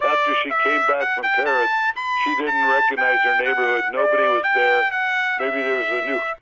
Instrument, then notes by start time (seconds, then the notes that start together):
trumpet
0.00 D5
0.49 E5
0.99 F#5
1.22 G5
1.45 A5
1.95 B5
2.46 A5
2.96 G5
3.44 F#5
3.96 D5
4.43 G5
4.91 F#5
5.39 E5